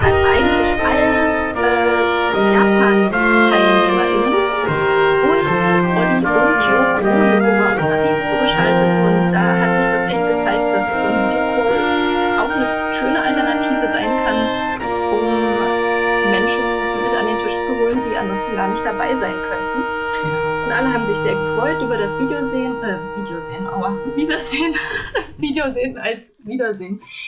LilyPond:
<<
  \new Staff \with { instrumentName = "trumpet" } { \time 4/4 \tempo 4 = 77 dis''2 d''4 dis''4 | f''8 dis''8 d''4 c''2 | d''4 dis''8 f''8 g''2 | f''1 |
g''2 a''4 ais''4~ | ais''2. g''4~ | g''1~ | g''1 | }
  \new Staff \with { instrumentName = "oboe" } { \time 4/4 ais'4 a'4 ais'2 | c''4. ais'4. a'8 g'8 | f'4 g'8 gis'8 ais'2 | a'4 ais'2.~ |
ais'2 c''4 d''4~ | d''2. ais'4~ | ais'1~ | ais'1 | }
  \new Staff \with { instrumentName = "horn" } { \time 4/4 g'8 f'8 dis'4 f'4 g'4 | f'4. g'16 gis'16 g'4 f'8 dis'8 | d'8 c'8 ais4 dis'8 d'8 c'8 ais8 | c'4 d'4 dis'4 f'4 |
dis'2. f'4~ | f'2. dis'4~ | dis'1~ | dis'1 | }
  \new Staff \with { instrumentName = "double bass" } { \time 4/4 dis'8 d'8 c'4 ais4 g4 | a4 ais4 dis4 f4 | ais8 gis8 g4 dis4 f4~ | f4 ais4 c'4 d'4 |
dis'4 d'4 c'4 ais4~ | ais2. dis'4~ | dis'2 dis2~ | dis1 | }
>>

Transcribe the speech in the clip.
eigentlich allen äh, Japan-TeilnehmerInnen und Olli und Joko. Joko war aus Paris zugeschaltet und da hat sich das echt gezeigt, dass so ein Videocall auch eine schöne Alternative sein kann, um Menschen mit an den Tisch zu holen, die ansonsten gar nicht dabei sein könnten. Und alle haben sich sehr gefreut über das Videosehen, äh, Videosehen, aua, Wiedersehen, Videosehen als Wiedersehen.